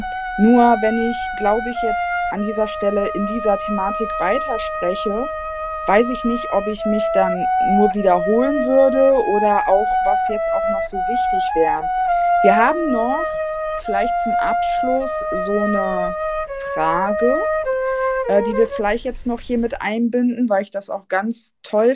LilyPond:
\new Staff \with { instrumentName = "flute" } { \time 4/4 \tempo 4 = 102 fis''2. f''4 | dis''1~ | dis''2.~ dis''8 e''8~ | e''8 fis''4 dis''2 gis''8~ |
gis''8 fis''4 e''4 fis''4 gis''8 | fis''8 f''4 dis''2 f''8~ | f''4. dis''2~ dis''8 | cis''4 dis''4 c''4 ais'8 c''16 cis''16 | }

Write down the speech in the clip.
Nur wenn ich, glaube ich, jetzt an dieser Stelle in dieser Thematik weiterspreche, weiß ich nicht, ob ich mich dann nur wiederholen würde oder auch, was jetzt auch noch so wichtig wäre. Wir haben noch vielleicht zum Abschluss so eine Frage, äh, die wir vielleicht jetzt noch hier mit einbinden, weil ich das auch ganz toll